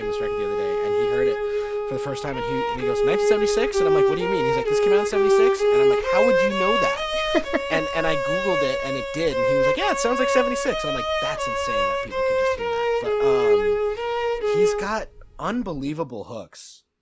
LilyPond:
\new Staff \with { instrumentName = "violin" } { \time 4/4 \tempo 4 = 129 gis'1~ | gis'4 ais'4 gis'2 | g'4 ais'4 gis'4 g'4 | gis'4 c''4 cis''4 dis''4 |
cis''1 | c''4 cis''2 dis''4~ | dis''8 cis''4. c''4 ais'4 | gis'2 ais'4 gis'4 | }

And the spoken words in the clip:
him this record the other day and he heard it for the first time and he and he goes 1976 and I'm like what do you mean? He's like this came out in 76 and I'm like how would you know that? And and I googled it and it did and he was like yeah it sounds like 76 and I'm like that's insane that people can just hear that. But um he's got unbelievable hooks.